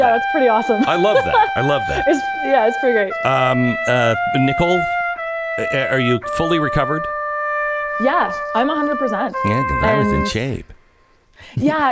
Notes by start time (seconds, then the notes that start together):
0.00 G5
3.09 E5
4.13 F5
5.17 E5
6.22 D5
9.32 C5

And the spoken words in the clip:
that. Yeah, that's pretty awesome. I love that. I love that. it's yeah, it's pretty great. Um, uh, Nicole, are you fully recovered? yeah, I'm 100%. Yeah, because I was in shape. Yeah,